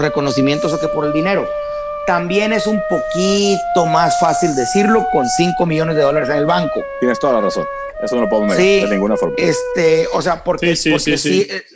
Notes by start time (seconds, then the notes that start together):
0.00 D5
2.25 D#5
3.42 F5
4.51 F#5
5.67 D#5
6.78 C#5
7.92 D#5
9.08 B4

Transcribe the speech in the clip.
reconocimientos o que por el dinero. También es un poquito más fácil decirlo con 5 millones de dólares en el banco. Tienes toda la razón. Eso no lo puedo negar de ninguna forma. Este, o sea, porque, sí, si